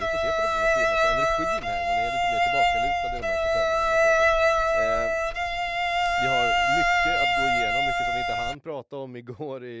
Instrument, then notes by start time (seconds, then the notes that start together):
violin
0.00 E5
1.62 F5
3.21 E5
5.34 F5